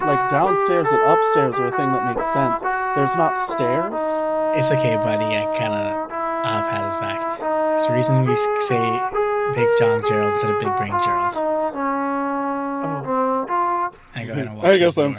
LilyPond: \new Staff \with { instrumentName = "trombone" } { \time 4/4 \tempo 4 = 138 fis'4 g'4 a'4. g'8 | fis'4 e'4 fis'2 | e'4 dis'2.~ | dis'2 e'2~ |
e'4 dis'2 gis'4 | fis'4 gis'4 ais'4 gis'4~ | gis'8 fis'8 f'4 dis'4 cis'4~ | cis'2 c'4 f'4 | }